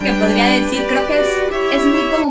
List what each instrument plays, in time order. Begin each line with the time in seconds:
0.00 cello G3, viola D4, violin B4 G5
0.75 viola G4, cello G4, violin D5
1.12 cello F#4
1.50 cello E4, violin C#5 E5